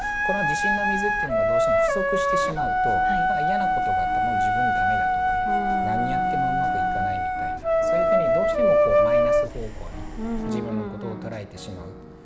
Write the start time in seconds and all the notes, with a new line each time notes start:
0.00 G#5
1.28 E5
1.87 C#5
2.54 F#5
7.62 E5
8.54 D5